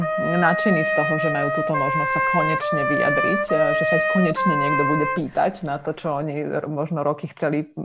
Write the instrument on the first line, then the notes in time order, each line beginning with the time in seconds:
trumpet
0.00 D#5
1.73 C5
2.60 D5
3.48 D#5
4.36 C5